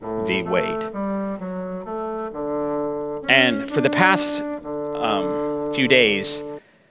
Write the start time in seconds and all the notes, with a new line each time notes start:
0.01 A2
0.44 A3
0.93 G3
1.39 F#3
1.84 A3
2.32 D3
3.21 C#4
3.69 D4
4.63 D3